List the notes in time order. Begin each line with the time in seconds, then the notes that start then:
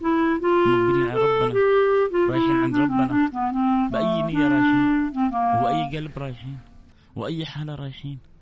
0.00 E4
0.40 F4
1.11 A4
1.51 G4
2.10 F4
2.30 E4
2.69 D4
2.87 C4
3.08 D4
3.31 B3
3.51 C4
3.90 A3
4.31 D4
5.12 C4
5.29 A#3